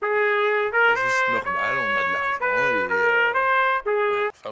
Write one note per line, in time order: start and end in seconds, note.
0.02 0.72 G#4
0.72 0.95 A#4
0.95 1.43 C5
1.44 2.40 C#5
2.40 2.88 B4
2.89 3.34 A#4
3.34 3.82 C5
3.86 4.30 G#4